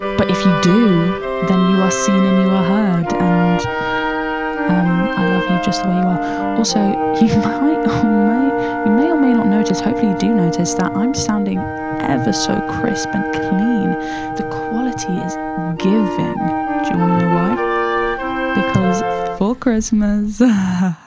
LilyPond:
<<
  \new Staff \with { instrumentName = "flute" } { \time 4/4 \tempo 4 = 99 d''2 e''2~ | e''4 f''4 g''2~ | g''4 f''2 g''4 | f''1~ |
f''2. g''4~ | g''1~ | g''2 ais''4 g''4 | a''4 g''2 f''4 | }
  \new Staff \with { instrumentName = "oboe" } { \time 4/4 b'2 c''2~ | c''4 ais'2. | c''2 ais'2~ | ais'1~ |
ais'1~ | ais'1~ | ais'1 | a'4 d''4 c''2 | }
  \new Staff \with { instrumentName = "clarinet" } { \time 4/4 g'1~ | g'4 f'4 dis'2~ | dis'2 d'4 dis'4 | d'1~ |
d'2. dis'4~ | dis'1~ | dis'2 f'4 dis'4~ | dis'8 f'4. e'4 a'4 | }
  \new Staff \with { instrumentName = "bassoon" } { \time 4/4 g2 c'2~ | c'4 d'4 dis'4. d'8 | c'8 ais8 gis4. g8 f8 dis8 | ais1~ |
ais2. dis'4~ | dis'4 dis2.~ | dis4 dis'4 d'4 dis'8 d'8 | c'4 ais4 c'4 f4 | }
>>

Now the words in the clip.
but if you do, then you are seen and you are heard. And um, I love you just the way you are. Also, you might or may you may or may not notice. Hopefully, you do notice that I'm sounding ever so crisp and clean. The quality is giving. Do you want to know why? Because for Christmas,